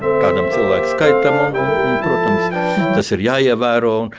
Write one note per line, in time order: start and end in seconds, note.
0.00 0.50 A3
0.00 0.50 C4
0.00 1.53 C5
0.00 1.01 E5
0.50 1.00 A#3
0.50 1.01 G4
1.01 1.51 A3
1.01 1.25 C4
1.01 1.52 F5
1.25 1.51 D4
1.51 1.63 G3
1.51 2.53 E4
1.51 2.03 A#4
1.51 2.02 G5
1.65 1.75 A3
1.75 2.01 G3
2.02 2.77 F3
2.02 2.52 A4
2.02 2.51 A5
2.51 2.77 D4
2.51 2.77 B4
2.51 3.01 G5
2.77 3.01 E3
2.77 3.01 E4
2.77 3.01 C#5